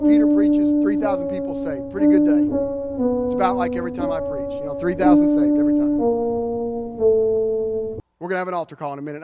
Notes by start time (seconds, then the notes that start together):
0.00 D4
0.99 C#4
1.98 D4
2.50 C#4
2.97 B3
3.99 C#4
5.02 D4
5.98 A#3
6.98 A3